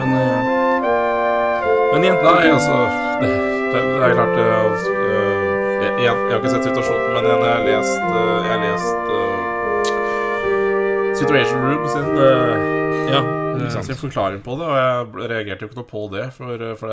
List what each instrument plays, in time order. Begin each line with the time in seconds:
0.00 tuba C4, trombone D#4, horn C5, trumpet A5
0.46 trombone F4
0.80 tuba A#3, horn D5, trumpet G5
1.60 tuba A3, horn C5, trumpet F5
2.03 trombone E4
2.42 tuba B3, trombone D4, horn D5
3.18 tuba C4, trombone G4, trumpet E5
3.63 horn C5
4.00 tuba F3, trombone A4, trumpet D5
4.80 tuba G3, trombone G4, horn B4
6.41 tuba C4, horn C5, trumpet E5
6.84 tuba A#3
7.19 tuba A3, trombone C4, trumpet F5
7.62 tuba G3
8.01 tuba F3, trombone F4, horn A#4
8.42 horn A4, trumpet D#5
8.79 tuba A#3, horn A#4, trumpet D5
9.62 tuba G#3
10.41 tuba G3, trombone G4
11.21 tuba A#3, trombone G#4
11.61 trombone F4
11.99 tuba D#3, trombone G4, trumpet D#5